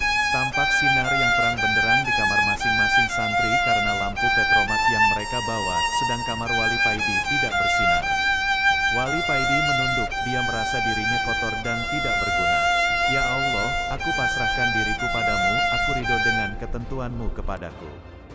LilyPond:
\new Staff \with { instrumentName = "violin" } { \time 4/4 \tempo 4 = 116 gis''4 g''4 f''4 g''4 | gis''4 g''4 f''2 | g''4 a''4 ais''2~ | ais''8 g''4 gis''8 g''8 f''4 g''8~ |
g''4. f''2 g''8~ | g''2~ g''8 f''4.~ | f''2. g''4~ | g''4 f''2 g''4 | }